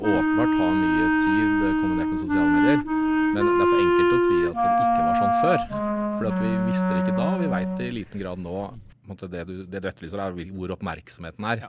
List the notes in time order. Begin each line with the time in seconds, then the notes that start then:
0.00 D#4
2.26 D4
2.83 D#4
3.37 F4
4.52 A#3
5.66 G#3
6.22 F#3